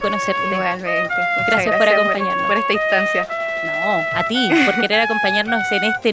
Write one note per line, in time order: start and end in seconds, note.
0.00 0.80 C#5
0.85 1.09 D#5
1.09 1.63 F5
1.65 2.18 D#5
2.18 2.73 C#5
2.73 3.27 D#5
3.29 4.34 E5
4.34 4.88 F#5
4.90 5.45 G#5
5.46 6.00 F#5